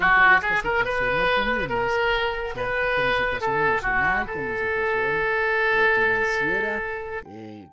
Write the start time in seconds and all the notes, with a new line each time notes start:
0.00 F#4
0.41 G#4
0.64 A#4
0.84 B4
1.69 A#4
2.56 B4
3.40 A4
3.81 F#4
4.27 A4